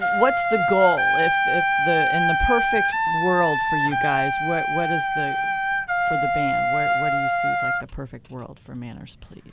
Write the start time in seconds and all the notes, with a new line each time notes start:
0.00 F5
0.97 G5
2.92 A5
3.90 G5
5.87 F5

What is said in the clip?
what's the goal? If if the in the perfect world for you guys, what what is the for the band? Where where do you see like the perfect world for Manners, please?